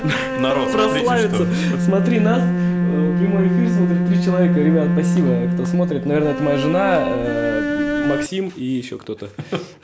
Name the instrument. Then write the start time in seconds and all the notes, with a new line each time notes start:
cello
0.00 C4
1.05 F3
6.24 C4
7.25 D4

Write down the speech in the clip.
Народ, прославится. Смотри нас. Э, прямой эфир смотрит три человека. Ребят, спасибо, кто смотрит. Наверное, это моя жена, э, Максим и еще кто-то.